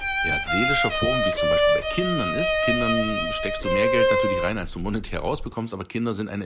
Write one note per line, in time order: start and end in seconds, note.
0.00 0.45 G5
0.46 0.90 F5
0.90 1.34 D#5
1.36 1.81 D5
1.81 3.60 D#5
3.64 4.53 C5